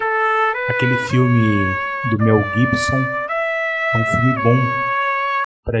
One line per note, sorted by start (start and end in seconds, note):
0.00 0.54 A4
0.54 1.08 B4
1.09 2.18 C#5
2.19 3.28 D5
3.28 4.36 E5
4.36 5.44 C#5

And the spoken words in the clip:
Aquele filme do Mel Gibson é um filme bom para